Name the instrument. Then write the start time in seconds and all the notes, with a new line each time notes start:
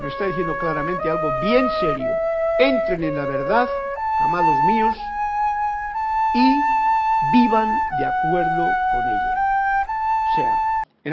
flute
0.00 C#5
0.98 D#5
1.98 E5
3.00 C#5
3.95 A5
4.96 G#5
5.93 A5
7.90 F#5
9.35 G5
9.86 A5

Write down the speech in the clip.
nos está diciendo claramente algo bien serio. Entren en la verdad, amados míos, y vivan de acuerdo con ella. O sea, en